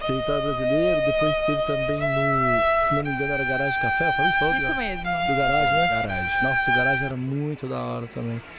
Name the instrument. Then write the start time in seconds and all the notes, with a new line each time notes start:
violin
0.00 D#5
2.00 E5
3.04 G5
5.04 F5
6.08 G5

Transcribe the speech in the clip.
Território brasileiro, depois teve também no, se não me engano, era Garagem Café, o Fabrício falou? Isso do, mesmo. Do Garagem, né? Garagem. Nossa, o Garagem era muito da hora também.